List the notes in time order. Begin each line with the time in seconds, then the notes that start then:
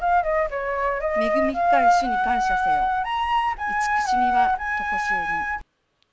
0.00 F5
0.23 D#5
0.50 C#5
1.00 D#5
1.53 F5
2.02 F#5
3.03 A#5
3.58 G#5
4.05 F#5
4.57 G#5